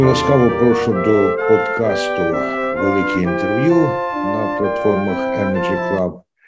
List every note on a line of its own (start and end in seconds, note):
0.00 0.22 D4
0.00 0.47 F4
0.00 0.45 A4
0.00 0.90 D5
0.22 0.45 C4
0.46 1.16 A#3
0.46 0.70 G4
0.46 0.90 A#4
0.70 0.91 F#4
0.90 1.37 G4
0.90 1.82 C5
0.90 1.37 E5
1.17 1.82 A3
1.37 1.83 A4
1.37 1.83 F5
1.82 2.28 B3
1.82 2.75 G4
1.82 2.52 D5
1.82 2.32 G5
2.30 2.76 C4
2.30 2.75 E5
2.53 2.99 C5
2.75 3.21 D4
2.75 3.23 F4
2.75 3.21 F5
2.99 3.22 B4
3.21 3.68 E4
3.21 3.70 G4
3.21 4.16 C5
3.21 3.69 G5
3.69 4.12 F4
3.69 5.07 F4
3.69 4.62 A5
4.12 4.58 D4
4.19 5.07 D5
4.60 4.83 A#3
4.60 5.54 G5
4.83 5.06 G3
5.07 5.54 C4
5.07 5.53 E4
5.07 5.99 C5
5.54 5.99 F3
5.54 5.76 F4
5.54 5.99 A5
5.76 5.99 E4